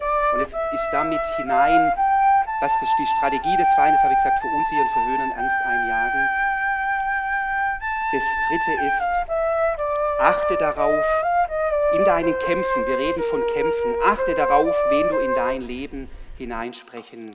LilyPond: \new Staff \with { instrumentName = "flute" } { \time 4/4 \tempo 4 = 123 d''4 e''2 f''4 | g''4 a''2 g''4~ | g''4 a''2 g''4~ | g''1 |
a''2 g''8 f''8 e''4 | d''2 dis''4 f''8 dis''8 | d''4 c''2 ais'4~ | ais'4 c''4 d''4 c''4 | }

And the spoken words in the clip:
Und es ist damit hinein, was das, die Strategie des Feindes, habe ich gesagt, verunsichern, verhöhnen, Angst einjagen. Das dritte ist, achte darauf, in deinen Kämpfen, wir reden von Kämpfen, achte darauf, wen du in dein Leben hineinsprechen